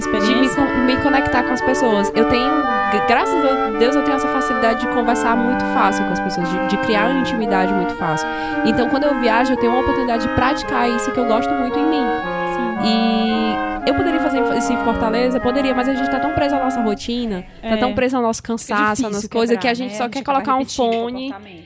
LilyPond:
<<
  \new Staff \with { instrumentName = "flute" } { \time 4/4 \tempo 4 = 113 d''4 e''4 fis''8 g''16 fis''16 a''4 | fis''4 g''4 a''8 g''8 fis''4~ | fis''2 g''2~ | g''4 gis''4 f''4 g''4~ |
g''4 gis''4 ais''4 gis''4~ | gis''4 f''4 fis''4 gis''4 | fis''2 f''2 | dis''2 f''2 | }
  \new Staff \with { instrumentName = "oboe" } { \time 4/4 a'1 | d''2 e''4 d''4~ | d''4. c''8 b'2 | c''2 ais'2~ |
ais'4 c''4 cis''4 dis''4 | c''4 cis''2.~ | cis''4 c''4 gis'4 ais'4~ | ais'4 gis'2. | }
  \new Staff \with { instrumentName = "clarinet" } { \time 4/4 fis'4 e'4 d'8 e'8 fis'8 g'8 | a'4 b'4 a'2~ | a'4 d'2. | dis'2 d'4 dis'4~ |
dis'2 f'4 dis'4 | gis'2 cis'8 dis'8 f'4 | ais4 dis'4 cis'2~ | cis'4 c'4 cis'4 c'4 | }
  \new Staff \with { instrumentName = "bassoon" } { \time 4/4 d'4 cis'4 d'4 d4 | d'8 cis'8 b4 cis'4 d'4~ | d'8 c'8 b8 a8 g2 | c'4 f4 ais4 dis'4 |
d'4 c'4 ais4 c'4 | gis4 cis'4 ais4 f4 | g4 gis4 cis'8 c'8 ais8 gis8 | fis4 gis4 cis2 | }
>>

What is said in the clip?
experiência. me conectar com as pessoas. Eu tenho, graças a Deus, eu tenho essa facilidade de conversar muito fácil com as pessoas, de, de criar uma intimidade muito fácil. Então, quando eu viajo, eu tenho uma oportunidade de praticar isso que eu gosto muito em mim. Sim. E eu poderia fazer isso em Fortaleza, poderia, mas a gente tá tão preso à nossa rotina, tá É. tão preso ao nosso cansaço, às coisas, que a gente só quer colocar um fone